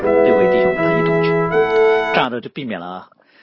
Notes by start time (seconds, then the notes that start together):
0.00 G#3 B3 E4 E5
0.39 F#3 F#4
0.75 E3 E4 G#4
1.50 A3 A4 F#5